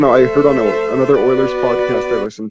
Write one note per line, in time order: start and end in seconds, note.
0.00 1.13 A3
0.00 1.12 A4
0.00 1.13 C5
0.00 1.14 E5
1.12 2.26 B3
1.12 2.25 F#4
1.12 2.26 B4
1.12 2.26 D5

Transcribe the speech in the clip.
know. I heard on a, another Oilers podcast I listened